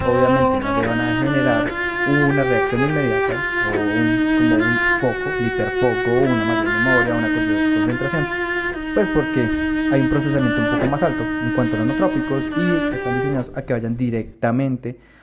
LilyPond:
\new Staff \with { instrumentName = "cello" } { \time 4/4 \tempo 4 = 144 c'4. cis'8 dis'4 d'4 | f'4. g'4 gis'8 g'4 | f'4 dis'2 f'4 | fis'2. e'4 |
f'4 dis'2 f'4~ | f'4 dis'2.~ | dis'4 d'4 dis'2~ | dis'2 d'4 g'4 | }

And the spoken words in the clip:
Obviamente no le van a generar una reacción inmediata o un, como un foco, el hiperfoco una mayor memoria una concentración, pues porque hay un procesamiento un poco más alto en cuanto a los nootrópicos y están diseñados a que vayan directamente